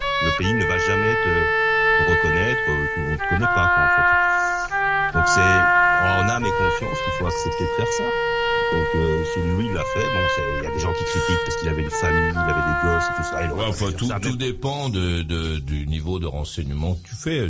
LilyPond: \new Staff \with { instrumentName = "oboe" } { \time 4/4 \tempo 4 = 141 cis''4 a'2.~ | a'2.~ a'8 g'8 | f'2. g'4 | f'2. ais'4 |
c''4 ais'2.~ | ais'2. c''4~ | c''4 ais'2. | a'4 f'2. | }